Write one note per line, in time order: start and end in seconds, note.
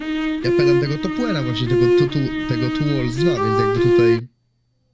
0.00 0.42 D#4
0.42 0.84 F4
0.84 1.66 D#4
1.66 2.08 F4
2.10 3.14 D#4
3.17 3.36 F4
3.36 3.76 G4
3.76 4.18 F4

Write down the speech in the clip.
ja pamiętam tego Topwera właśnie, tego, tu, tu, tego Two Walls 2, więc jakby tutaj